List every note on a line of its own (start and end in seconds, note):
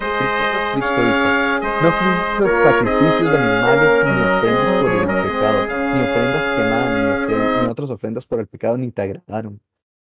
0.00 0.80 G#3
0.00 2.45 G#4
0.00 0.79 C5
0.00 0.79 D#5
0.80 1.61 C#4
0.80 1.61 C#5
0.80 1.60 F5
1.60 2.42 G#3
1.60 2.44 C5
1.60 2.41 D#5
2.42 2.82 A#3
2.42 2.84 F4
2.42 2.84 A#4
2.42 2.84 C#5
2.82 3.22 C4
2.82 3.25 D#4
2.82 3.65 G#4
2.82 3.24 D#5
3.24 3.64 C#4
3.24 4.46 C#4
3.24 4.05 F5
3.64 4.04 A#3
3.64 4.45 A#4
4.05 4.44 F#3
4.05 4.85 D#5
4.44 4.65 G#3
4.44 4.86 C4
4.44 5.06 G#4
4.65 4.85 F#3
4.85 5.06 F3
4.85 5.27 C#4
4.85 5.05 C#5
5.06 5.26 F#3
5.06 5.25 A#4
5.06 5.68 D#5
5.25 5.67 G#3
5.25 5.67 C4
5.25 7.68 G#4
5.67 6.89 C#3
5.67 7.30 C#4
5.67 7.27 F5
6.90 7.30 C#4
7.27 7.70 C4
7.27 7.70 D#4
7.27 7.68 D#5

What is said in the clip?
Primero Cristo dijo, no quisiste sacrificios de animales ni ofrendas por el pecado, ni ofrendas quemadas, ni, ni otras ofrendas por el pecado, ni te agradaron.